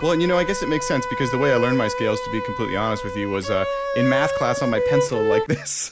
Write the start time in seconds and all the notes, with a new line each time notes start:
0.00 B4
3.43 C#5
4.74 B4
5.12 A4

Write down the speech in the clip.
Well, you know, I guess it makes sense because the way I learned my scales, to be completely honest with you, was uh, in math class on my pencil like this.